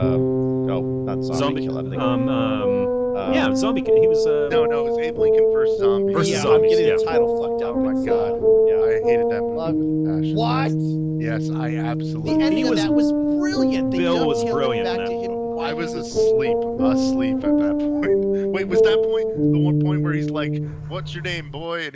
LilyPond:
\new Staff \with { instrumentName = "tuba" } { \time 4/4 \tempo 4 = 93 c2. c'4 | b4 c'4 a4 ais4 | a4 g4 a4 ais4 | c'8 ais8 a4 ais4 dis4~ |
dis2. dis'4 | d'4 c'4 ais2~ | ais4 a8 ais8 c'4 d'4 | g4 a4 d2 | }